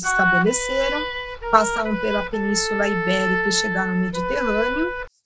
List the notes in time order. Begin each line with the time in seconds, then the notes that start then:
0.03 F#4
0.44 B4
1.41 A#4
1.84 B4
2.32 A4
4.13 B4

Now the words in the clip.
se estabeleceram, passaram pela Península Ibérica e chegaram no Mediterrâneo.